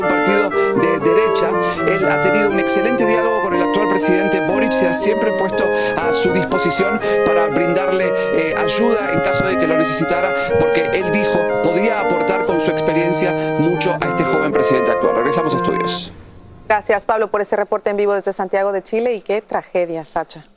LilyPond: <<
  \new Staff \with { instrumentName = "trumpet" } { \time 4/4 \tempo 4 = 120 f''4 e''8 d''8 cis''4 d''8 e''8 | f''4 g''4 a''4 ais''4 | g''4 gis''4 ais''4 gis''4 | fis''4 f''4 dis''4 f''8 fis''8 |
dis''2 f''4 dis''4 | f''4 g''4 gis''4 f''4~ | f''4 g''2. | f''4 dis''4 cis''4 c''4 | }
  \new Staff \with { instrumentName = "horn" } { \time 4/4 d''8 c''8 ais'4 a'4. cis''8 | d''4 c''2 ais'4~ | ais'4 c''4 cis''4 c''4 | ais'4 gis'8 ais'8 c''4 cis''4~ |
cis''4 c''4 cis''4 dis''4 | cis''2 c''2 | ais'1 | a'8 ais'8 c''4. ais'4 a'8 | }
  \new Staff \with { instrumentName = "trombone" } { \time 4/4 a'4 g'8 f'8 e'4 f'8 g'8 | a'4 g'4 f'2 | dis'1 | cis'8 dis'8 f'8 fis'8 gis'2 |
ais'4 gis'2.~ | gis'4 ais'4 dis'2 | d'4 dis'2~ dis'8 d'8 | c'4 f'2. | }
  \new Staff \with { instrumentName = "tuba" } { \time 4/4 d'4 g4 a8 g8 f8 e8 | d8 d'8 e'4 f'4 d'4 | dis'4 c'4 g4 gis4 | ais8 c'8 cis'4 gis4 cis'4 |
fis4 gis4 cis'4 c'4 | cis'4 ais4 gis2 | ais4 dis2. | f8 g8 a4 ais4 f4 | }
>>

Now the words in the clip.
un partido de derecha, él ha tenido un excelente diálogo con el actual presidente Boric, se ha siempre puesto a su disposición para brindarle eh, ayuda en caso de que lo necesitara, porque él dijo podía aportar con su experiencia mucho a este joven presidente actual. Regresamos a estudios. Gracias, Pablo, por ese reporte en vivo desde Santiago de Chile y qué tragedia, Sacha.